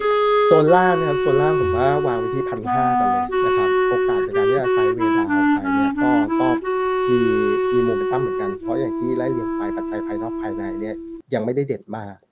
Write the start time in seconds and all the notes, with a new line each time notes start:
0.00 G#4
0.64 F#4
2.63 B3
3.28 F#4
4.31 G4
4.60 F#4
4.96 E4
5.26 D4
5.60 C#4
5.93 D4
6.26 E4
6.61 F#4
8.57 E4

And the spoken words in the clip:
โซนล่างนะครับโซนล่างผมว่าวางไว้ที่พันห้ากันเลยนะครับ โอกาสในการที่จะไซด์เวดาวไปเนี่ยก็ก็มีมีโมเมนตัมเหมือนกัน เพราะอย่างที่ไล่เรียงไปปัจจัยภายนอกภายในเนี่ยยังไม่ได้เด่นมาก